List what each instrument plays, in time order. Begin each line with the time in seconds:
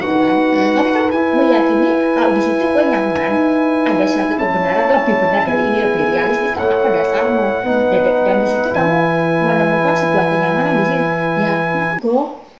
0.00 tuba D#4, trombone F#4, horn B4, trumpet F#5
1.10 tuba E4, trombone E4, trumpet G#5
3.27 tuba D#4
4.37 tuba C#4, horn C#5, trumpet A5
5.46 tuba B3, horn G#4, trumpet G#5
6.56 tuba A3, horn C#5, trumpet F#5
7.63 tuba B3, trombone D#4, horn B4
8.69 tuba E3, trombone E4, trumpet G#5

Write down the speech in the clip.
itu kan. Hmm. Tapi kamu meyakini kalau di situ kue nyaman, ada suatu kebenaran lebih benar dari ini, lebih realistis atau apa dasarmu. Hmm. Dan, dan di situ kamu menemukan sebuah kenyamanan di sini. Ya monggo,